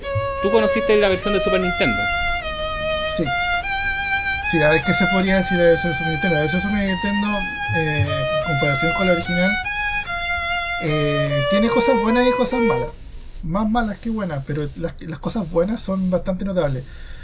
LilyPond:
\new Staff \with { instrumentName = "violin" } { \time 4/4 \tempo 4 = 149 cis''2. dis''4 | f''2 dis''2 | f''4 g''2 gis''4 | f''4 g''2.~ |
g''4 ais''4 gis''2 | dis''4 f''2 fis''4 | gis''4 f''2 dis''4 | d''4 ais'4 b'4 ais'4 | }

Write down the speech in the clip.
¿Tú conociste la versión de Super Nintendo? Sí. Sí, a ver qué se podría decir de la versión de Super Nintendo. La versión de Super Nintendo, eh, en comparación con la original, eh, tiene cosas buenas y cosas malas. Más malas que buenas, pero las cosas buenas son bastante notables.